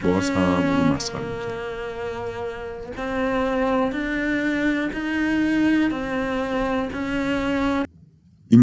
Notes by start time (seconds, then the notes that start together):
0.01 C#4
0.95 A#3
2.96 C4
3.92 D4
4.92 D#4
5.91 C4
6.92 C#4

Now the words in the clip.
باز هم اون رو مسخره می‌کردن این